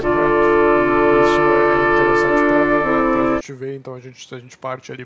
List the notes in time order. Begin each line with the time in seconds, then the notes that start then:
0.00 D3 F4 A4 D5
2.28 D4
2.83 C4 E4